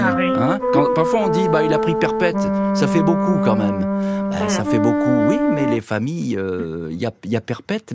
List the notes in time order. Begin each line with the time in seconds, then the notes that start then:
0.00 C4
0.59 B3
1.18 A3
2.32 G3
4.62 D4